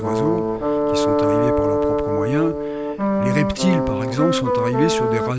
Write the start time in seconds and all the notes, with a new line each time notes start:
0.00 A2
0.59 D3
2.97 G3
3.56 C3
4.15 C4
4.43 B3
4.71 A3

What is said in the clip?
oiseaux, qui sont arrivés par leurs propres moyens, les reptiles, par exemple, sont arrivés sur des,